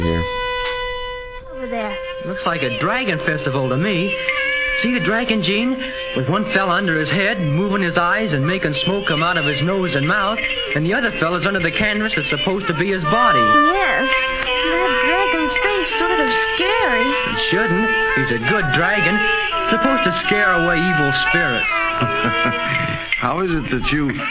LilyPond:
\new Staff \with { instrumentName = "oboe" } { \time 4/4 \tempo 4 = 83 b'2 c''2~ | c''1~ | c''1~ | c''1~ |
c''2 d''4 c''4 | b'2 a'4 b'4 | a'4. gis'16 fis'16 gis'4 e'4 | fis'2 e'2 | }